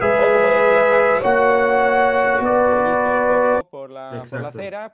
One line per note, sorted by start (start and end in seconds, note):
0.00 1.21 G#3
0.00 1.20 G#4
0.00 1.20 B4
0.00 1.20 E5
1.20 2.39 A#3
1.20 3.61 F#4
1.20 2.40 C#5
1.20 2.43 F#5
2.39 3.59 B3
2.39 3.61 B4
2.39 3.61 D5